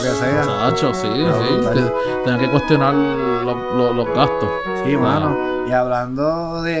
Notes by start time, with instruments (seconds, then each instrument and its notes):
0.00 bassoon C#4, saxophone G#4, flute C#5, oboe E5
0.32 bassoon B3
0.59 bassoon A#3, saxophone F#4
0.90 bassoon F#3
1.17 bassoon B3, flute B4, oboe D#5
1.71 bassoon E4, saxophone G#4, oboe B4
2.02 bassoon D#4, saxophone F#4
2.30 bassoon C#4, saxophone E4, oboe G#5
2.60 bassoon B3, saxophone D#4
2.88 bassoon A#3, saxophone C#4, flute C#5, oboe F#5
3.17 saxophone F#4, oboe E5
3.42 bassoon B3, oboe D#5
3.48 flute B4
4.03 bassoon E3, saxophone G#4, oboe C#5
4.62 bassoon F#3, saxophone F#4, flute A#4
4.90 saxophone E4
5.17 bassoon B2, saxophone D#4, flute F#4, oboe B4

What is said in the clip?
que sea. Chacho, sí, sí. Tienen que cuestionar lo- lo- los gastos. Sí, mano. Y hablando de